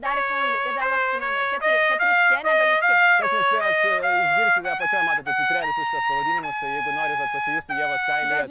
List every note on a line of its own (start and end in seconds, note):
0.03 0.80 C#5
0.80 1.20 C5
1.20 1.60 C#5
1.60 1.99 D#5
1.99 2.39 F5
2.43 2.81 D#5
2.81 3.22 F5
3.22 3.60 C#5
3.60 4.00 D#5
4.02 4.63 F5
4.64 4.80 F#5
4.80 5.20 G#5
5.25 5.62 F#5
5.62 6.42 A#5
6.42 7.63 G#5
7.69 8.44 F#5